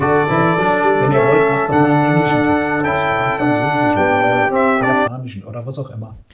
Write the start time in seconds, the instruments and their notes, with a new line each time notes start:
0.00 tuba D3, trombone F#4, horn A4, trumpet D5
0.28 tuba E3, trombone E4
0.57 tuba F#3, trombone D4
0.82 tuba G3
1.12 tuba A3, trombone C#4, trumpet E5
1.70 tuba D3, trombone D4, trumpet F#5
2.27 tuba D4
2.83 tuba C#4, trombone E4, trumpet G5
3.38 tuba D4, trombone D4, trumpet F#5
3.95 tuba B3, horn G4, trumpet G5
4.49 tuba C4, trombone C4, trumpet E5
4.82 trombone D4, trumpet D5